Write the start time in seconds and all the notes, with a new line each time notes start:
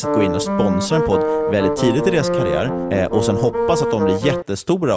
0.02 D3
0.44 G3
0.89 A#3
1.09 D#3
1.57 D3
1.75 C3
1.96 A#2
2.19 F3
2.63 F2
3.09 A#2
3.52 A#3
3.96 D#3
4.21 F3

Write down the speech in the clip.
sett gå in och sponsra en podd väldigt tidigt i deras karriär eh, och sen hoppas att de blir jättestora